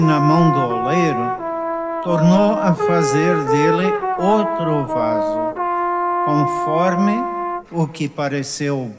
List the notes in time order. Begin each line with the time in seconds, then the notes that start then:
0.00 F4
0.69 F#4
1.38 E4
2.06 D#4
2.78 G#4
3.46 A4
3.82 G#4
4.01 F#4
4.18 E4
4.86 D#4
5.55 F4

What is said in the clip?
na mão do oleiro, tornou a fazer dele outro vaso, conforme o que pareceu